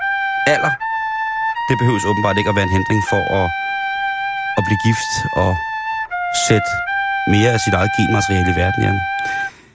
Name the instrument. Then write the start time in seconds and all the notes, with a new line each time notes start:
trumpet
0.00 G5
0.79 A5
1.55 A#5
3.06 G5
4.55 A5
6.10 F5
6.86 G5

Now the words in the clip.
alder, det behøves åbenbart ikke at være en hindring for at, at blive gift og sætte mere af sit eget genmateriale i verden, Jan.